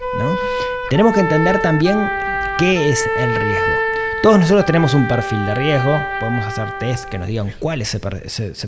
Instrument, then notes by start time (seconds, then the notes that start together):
oboe
0.00 B4
0.93 A4
1.83 G4
2.74 A4
4.57 G4